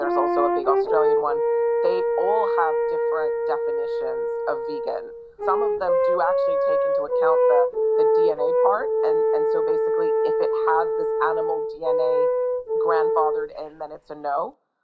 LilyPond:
\new Staff \with { instrumentName = "horn" } { \time 4/4 \tempo 4 = 142 f'4. g'8 a'4 ais'4~ | ais'1~ | ais'1~ | ais'8. gis'4 c''4 cis''4~ cis''16~ |
cis''8. b'4. a'4. b'16~ | b'8. a'2.~ a'16~ | a'1 | b'2 a'2 | }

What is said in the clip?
There's also a big Australian one. They all have different definitions of vegan. Some of them do actually take into account the the DNA part, and and so basically, if it has this animal DNA grandfathered in, then it's a no.